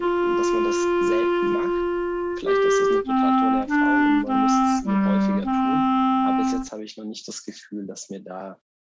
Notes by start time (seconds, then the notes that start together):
0.00 F4
2.44 G4
3.04 C4
3.67 D4
4.24 C4
4.82 G3
5.43 C4